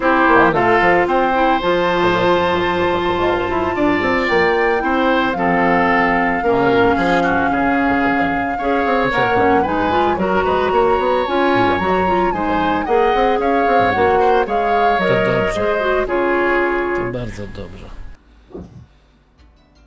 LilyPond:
<<
  \new Staff \with { instrumentName = "flute" } { \time 4/4 \tempo 4 = 112 c''4 f''4 g''4 a''4~ | a''1 | g''2 f''2~ | f''1~ |
f''4 fis''4 gis''4 ais''4~ | ais''4 gis''4 ais''4 gis''4 | fis''4 f''4 fis''4 f''4 | dis''2 cis''2 | }
  \new Staff \with { instrumentName = "oboe" } { \time 4/4 g'4 a'4 c''2~ | c''2. d''4~ | d''4 c''4 a'2 | ais'4 gis'8 fis'8 gis'2 |
cis''2 b'4 ais'8 b'8 | cis''2. c''4 | dis''4 cis''4. c''8 cis''4~ | cis''4 c''4 gis'2 | }
  \new Staff \with { instrumentName = "clarinet" } { \time 4/4 e'4 f'4. e'8 f'4~ | f'1~ | f'4 e'4 c'2 | cis'1 |
gis'4 ais'8 cis'8 dis'8 f'8 fis'4~ | fis'4 f'4 fis'8 f'8 dis'4 | gis'2 fis'4 gis'4 | ais'4 gis'8 fis'8 f'2 | }
  \new Staff \with { instrumentName = "bassoon" } { \time 4/4 c'8 ais8 a8 f8 c'4 f4~ | f2 f'8 e'8 d'8 c'8 | ais4 c'4 f2 | ais4 f4 cis2 |
cis'8 c'8 ais4 gis4 fis8 gis8 | ais8 b8 cis'4 fis4 gis4 | ais8 c'8 cis'8 c'8 ais4 gis4 | fis4 gis4 cis2 | }
>>